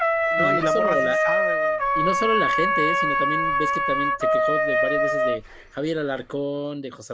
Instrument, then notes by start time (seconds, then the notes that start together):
trumpet
0.00 E5
0.61 D#5
1.79 C#5
4.21 D#5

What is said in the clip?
No, y no la solo morra sí la- sabe, güey. Y no solo la gente, ¿eh? sino también ves que también se quejó de varias veces de Javier Alarcón, de José